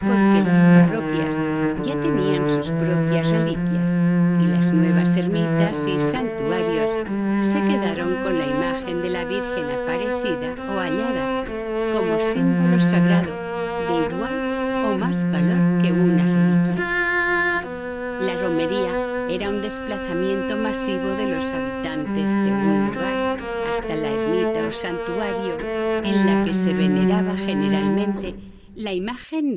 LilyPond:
\new Staff \with { instrumentName = "cello" } { \time 4/4 \tempo 4 = 68 g8 f8 dis4 d4 e4 | f2 e8 d8 a4 | g4 c'4 b2 | c'4 a4 f4 ais4 |
c'4 f2 f'4 | b2 c'2~ | c'4 g4 c'8 ais8 a4 | ais4 a8 g8 fis4 g4 | }